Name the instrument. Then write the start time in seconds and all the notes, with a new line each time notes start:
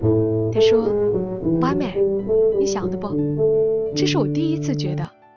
tuba
0.01 A2
0.55 A3
0.84 G#3
1.13 F#3
1.42 E3
1.68 F#3
1.94 G3
2.27 A3
2.53 G3
2.82 F#3
3.09 D3
3.36 A3
3.92 D3